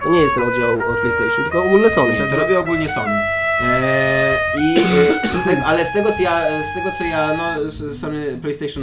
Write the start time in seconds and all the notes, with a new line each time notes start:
0.00 C#5
0.38 B4
0.79 A#4
1.50 D#5
2.65 E5
2.87 F#5
3.06 E5
3.81 D#5
4.57 F#5
5.33 G#5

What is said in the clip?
To nie jest ten oddział od PlayStation, tylko ogólne Sony, Nie, tak? to robi ogólnie Sony. Eee, i, e, z tego, ale z tego co ja, z tego co ja, no Sony PlayStation